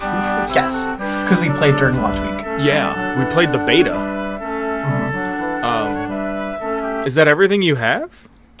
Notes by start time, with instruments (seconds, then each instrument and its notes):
0.00 bassoon G3, clarinet B3, oboe D4, flute G4
0.47 bassoon C3, clarinet C4, oboe E4
0.71 oboe F#4, flute A4
0.97 bassoon G3, clarinet D4, oboe G4, flute B4
1.43 bassoon F#3, oboe A4, flute D5
1.93 bassoon G3, oboe B4, flute E5
2.42 bassoon A3, clarinet C#4, oboe A4
2.68 bassoon G3
2.91 bassoon F#3, clarinet D4, flute F#5
3.14 bassoon E3
3.40 bassoon D3
3.67 oboe B4
3.78 oboe C#5
3.90 bassoon G3, oboe B4, flute E5
4.39 bassoon A3, clarinet C#4, oboe A4
4.87 bassoon G3
5.11 bassoon F#3, clarinet D4, flute F#5
5.38 bassoon E3
5.59 bassoon D3
5.84 oboe B4
5.95 oboe C#5
6.07 bassoon G3, oboe B4, flute E5
6.60 bassoon A3, clarinet C#4, oboe A4
6.82 oboe G4